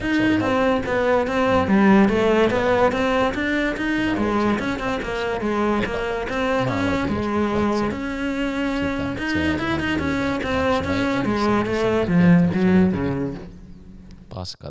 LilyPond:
\new Staff \with { instrumentName = "cello" } { \time 4/4 \tempo 4 = 144 dis'4 c'4 b4 c'4 | g4 a4 b4 c'4 | d'4 dis'4 gis4 cis'8 c'8 | ais4 gis4 ais4 c'4 |
cis'4 gis2 cis'4~ | cis'2 dis'4 e'8 dis'8 | cis'4 c'4 cis'4 gis4 | a4 f4 fis4 cis4 | }